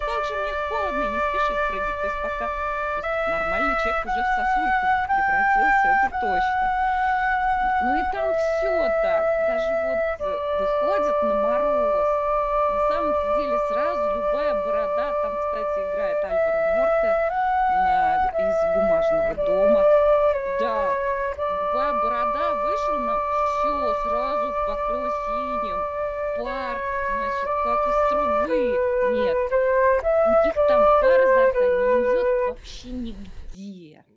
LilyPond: \new Staff \with { instrumentName = "flute" } { \time 4/4 \tempo 4 = 59 d''2. e''4 | fis''4 g''4 fis''2 | e''2 d''2~ | d''1 |
e''4 fis''4 e''4 d''4 | cis''4 d''2.~ | d''2 cis''4 d''4 | b'4 c''8 e''8 d''8 c''8 b'4 | }